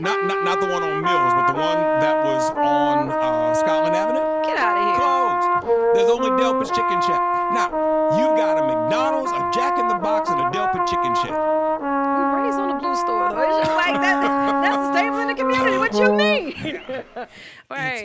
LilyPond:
\new Staff \with { instrumentName = "trombone" } { \time 4/4 \tempo 4 = 117 g'2 f'4 dis'4~ | dis'4 d'4 dis'2~ | dis'4 f'2 ais4 | c'4 f'2 dis'4~ |
dis'2 f'4. dis'8 | f'8 fis'8 f'4 dis'4 cis'4~ | cis'4 f'4 dis'4 cis'4~ | cis'2 c'4 gis4 | }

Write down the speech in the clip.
Not not not the one on Mills, but the one that was on uh, Scotland Avenue. Get out of here. Closed. There's only Delpit's Chicken Shack. Now you've got a McDonald's, a Jack in the Box, and a Delpit Chicken Shack. We were raised on the blue store though. It's just like that. that's the staple in the community. What you mean? right.